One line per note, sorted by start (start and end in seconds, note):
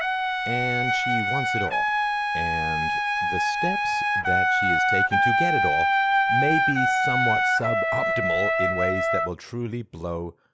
0.00 1.69 F#5
1.70 4.24 G#5
4.24 5.08 F#5
5.10 6.75 G5
6.75 7.59 F#5
7.63 9.30 E5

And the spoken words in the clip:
and she wants it all. And the steps that she is taking to get it all may be somewhat suboptimal in ways that will truly blow